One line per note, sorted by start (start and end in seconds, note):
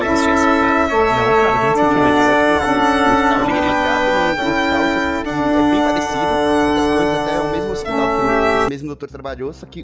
0.00 0.89 C#4
0.00 0.89 E4
0.00 0.87 A4
0.00 1.76 E5
0.89 1.73 A3
0.89 2.61 A4
0.89 1.76 C#5
1.73 2.60 D4
1.73 2.60 D5
1.73 3.49 F#5
2.60 3.47 C#4
2.60 4.35 D4
2.60 3.47 A4
3.47 4.34 B3
3.47 4.35 B4
3.47 5.23 G5
4.35 5.22 C#4
4.35 5.24 E4
4.35 8.26 A4
5.23 6.10 D4
5.23 7.85 D4
5.23 7.84 F#5
6.10 7.84 D3
7.84 8.68 A3
7.84 8.68 C#4
7.84 8.68 E5
8.26 8.68 G4